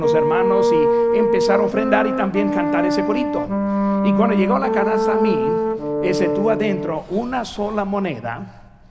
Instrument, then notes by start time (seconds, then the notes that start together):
bassoon
0.00 A#3
1.70 C4
2.32 D4
3.47 G3
4.60 A3
5.76 D3